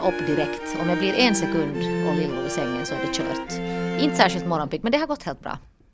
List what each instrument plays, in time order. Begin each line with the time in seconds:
0.00 cello D4, viola F4, violin A#4 G#5
0.58 cello D#4, viola D#4, violin G5
1.14 cello G3, viola E4
1.72 cello F3, viola F4, violin A4 A5
2.28 cello A#3, violin D5 G5
2.86 cello C4, viola E4, violin C5
3.19 violin A#4
3.45 cello F3, viola C4, violin A4 F5